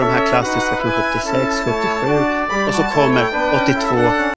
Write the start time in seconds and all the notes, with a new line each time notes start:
0.00 C#4 A4 C#5 E5
0.40 D#4 F#4 B4 F#5
0.78 E4
0.86 G#5
1.23 C#4 A4 A5
1.64 A3 C#5
2.07 D4 F#4 D5
2.48 G3 G4 B5
2.71 F#4 A5
2.89 A3 E4 C#5
3.12 G5
3.31 B3 D4 B4
3.53 C#4
3.74 E4 A4
3.85 E5
3.94 D4 F#5
4.17 C#4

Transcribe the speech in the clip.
de här klassiska från 76, 77 och så kommer 82